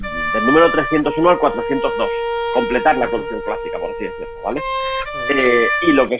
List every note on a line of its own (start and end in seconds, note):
0.02 1.04 D5
1.04 4.55 A#4
4.55 5.05 C5
5.05 6.06 D5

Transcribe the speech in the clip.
del número 301 al 402, completar la colección clásica, por así decirlo, ¿vale? Eh, y lo que